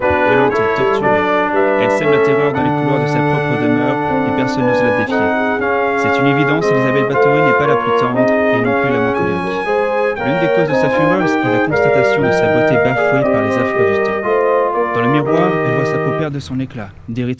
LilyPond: <<
  \new Staff \with { instrumentName = "trumpet" } { \time 4/4 \tempo 4 = 118 b'4 cis''4 d''4 e''4~ | e''4 fis''2.~ | fis''4 gis''4 fis''4 f''4~ | f''4 dis''4 f''4 cis''4 |
dis''4 f''8 fis''8 gis''2 | g''4 gis''4 g''4 f''4 | g''4 f''4 dis''2~ | dis''4 d''4 dis''2 | }
  \new Staff \with { instrumentName = "horn" } { \time 4/4 fis'8 gis'8 a'2 b'4 | a'1~ | a'4 b'4 a'8 gis'4.~ | gis'2 c''4 ais'4 |
gis'2~ gis'8 ais'8 c''4 | cis''4 c''4 ais'8 c''8 d''4 | dis''4. d''4 c''8 ais'4 | c''4 ais'2. | }
  \new Staff \with { instrumentName = "trombone" } { \time 4/4 d'4 e'4 d'2 | cis'4 d'2.~ | d'2 dis'4 cis'4~ | cis'4 c'4 f'2 |
dis'4 cis'2 gis'4 | ais'4 dis'8 f'8 g'8 gis'8 ais'4~ | ais'4. gis'8 g'2 | f'2 g'2 | }
  \new Staff \with { instrumentName = "tuba" } { \time 4/4 b4 a8 g8 fis4 g4 | a4 d2 d'4 | c'4 b4 c'4 cis'4~ | cis'4 gis4 a4 ais4 |
c'4 cis'4 f8 fis8 gis4 | ais4 c'8 d'8 dis'4 gis8 g8 | f8 dis8 ais4 c'4 g4 | a4 ais4 dis2 | }
>>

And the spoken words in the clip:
violentées, torturées. Elle sème la terreur dans les couloirs de sa propre demeure et personne n'ose la défier. C'est une évidence, Elisabeth Bathory n'est pas la plus tendre et non plus la moins colérique. L'une des causes de sa fureur est la constatation de sa beauté bafouée par les affreux du temps. Dans le miroir, elle voit sa peau perdre son éclat, des rides